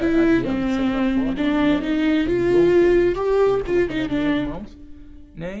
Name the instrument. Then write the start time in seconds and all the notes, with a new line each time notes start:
viola
0.00 E4
0.44 C4
1.37 D4
1.82 D#4
2.27 F4
3.15 G4
3.66 F4
3.89 D#4
4.08 D4